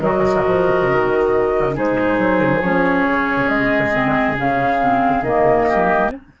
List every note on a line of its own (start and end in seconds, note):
0.00 0.44 F#3
0.00 1.73 F#4
0.00 1.74 A#4
0.00 1.74 D#5
0.46 0.89 F3
0.91 1.77 D#3
1.73 2.18 G#3
1.73 2.60 D#4
1.73 5.66 G#4
1.73 2.61 C5
2.18 2.61 F#3
2.61 3.06 F3
2.61 3.91 C#4
2.61 3.48 C#5
3.06 3.49 C#3
3.49 4.36 G#3
3.49 4.36 D#5
3.91 4.34 C4
4.35 5.22 C#3
4.35 4.79 C#4
4.35 5.23 F5
4.79 5.23 C4
5.22 6.09 D#3
5.22 6.11 A#3
5.22 6.10 D#5
5.68 6.11 G4